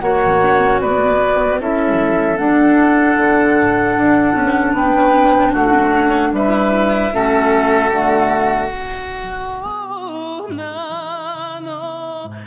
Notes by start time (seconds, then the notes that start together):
0.00 A#3 F#4 C#5 F#5
0.80 B3 B4 D5
1.59 C#4 E4 A4 E5
2.36 D4 F#5
3.16 D3
3.97 D4
4.33 C#4
4.72 B3 B4 G5
5.52 A3 F#4 F#5
6.32 G3 B4 E5
7.12 A3 C#4 A4
7.90 D3 A3 F#5